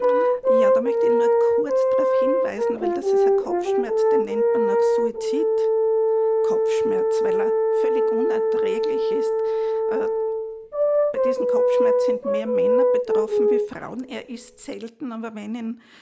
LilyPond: \new Staff \with { instrumentName = "horn" } { \time 4/4 \tempo 4 = 140 b'4 c''4 ais'2 | c''2 ais'8 f'8 g'4 | f'8 g'8 a'4 ais'2 | a'1~ |
a'1~ | a'1~ | a'4 d''4 c''8 b'4.~ | b'8 cis''8 b'4. a'8 gis'4 | }